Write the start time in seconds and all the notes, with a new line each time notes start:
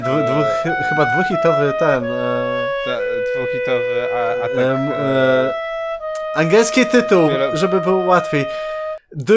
0.00 E5
0.65 F#5
1.31 E5
1.63 D#5
2.00 C#5
2.97 B4
4.67 E5
5.99 D#5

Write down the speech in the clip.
dwu, dwóch, chy- chyba dwuhitowy ten. E, ta, dwuhitowy a, atak... e, e, angielski tytuł, wielo- żeby było łatwiej. Do